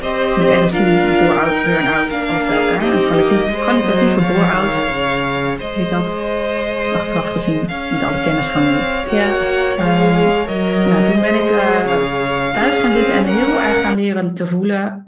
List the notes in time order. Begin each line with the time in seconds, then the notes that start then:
0.00 C4 G4 C5 D#5
0.70 D4 F4 A#4 F5
1.39 D#4 G5
2.09 A#3 D4 F5
2.48 G#4
2.79 C4 D#4 G4 D#5
3.12 A#3
3.50 G#3 G#4 C5
3.83 F#3
4.17 F3 C#5 F5
4.52 D#3
4.89 C#3
5.58 G#3 C5 D#5
7.67 C#4 C#5 F5
8.36 C4
9.07 A#3 F#4 F#5
9.78 G#3 G#4 F5
10.45 F#3 A#4 D#5
11.15 G#3 G#4 C5
11.84 C#3 C#5 F5
12.57 C#4 G#4
12.93 C4
13.25 A#3 A#4 F#5